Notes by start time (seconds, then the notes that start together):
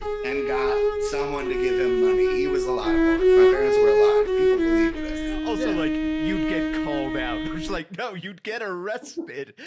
0.01 G#4
1.41 F#4
2.84 E4
3.19 F#4
3.53 G#4
4.26 F#4
4.57 E4
4.94 D#4